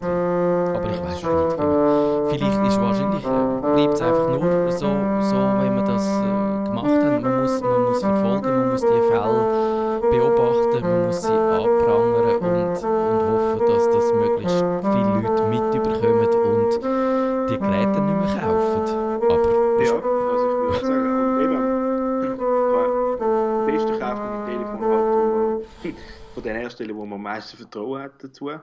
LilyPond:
\new Staff \with { instrumentName = "bassoon" } { \time 4/4 \tempo 4 = 75 f4. e8 d4 g4 | c8 d8 e8 f8 g2~ | g8 d'8 c'8 b8 g8 c'8 ais8 a8~ | a8 ais4 f8 a8 ais4 f8 |
a4 ais4 f8 g8 a4 | ais4 c'4 g4 a4 | ais4 b4 c'2 | b4 a4 gis4 a4 | }